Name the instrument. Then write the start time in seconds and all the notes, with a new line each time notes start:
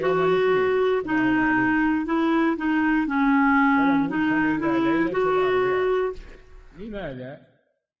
clarinet
0.00 F#4
1.04 D#4
2.05 E4
2.57 D#4
3.06 C#4
4.09 D#4
4.59 E4
5.11 F#4